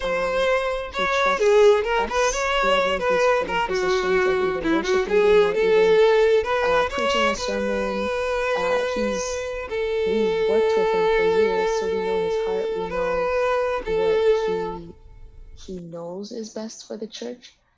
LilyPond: \new Staff \with { instrumentName = "violin" } { \time 4/4 \tempo 4 = 130 c''2 cis''4 gis'4 | ais'8 b'8 cis''4. b'4 ais'8 | fis'2 e'8 fis'8 gis'4 | a'2 b'4 cis''4 |
b'1~ | b'4 a'2.~ | a'1 | b'2 a'2 | }